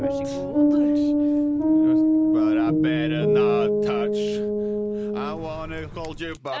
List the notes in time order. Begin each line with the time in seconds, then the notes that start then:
0.00 C#4
0.53 D4
1.59 D#4
2.66 D#3
3.19 G#3